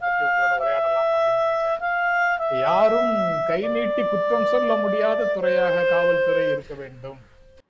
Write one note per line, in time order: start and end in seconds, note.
0.00 0.58 F5
0.58 1.78 E5
1.79 2.38 F5
2.38 3.58 E5
3.61 5.39 D5
5.39 6.59 C5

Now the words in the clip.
பற்றி உங்களோட உரையாடலாம் அப்படின்னு நினைச்சேன். யாரும் கை நீட்டி குற்றம் சொல்ல முடியாத துறையாக காவல்துறை இருக்க வேண்டும்.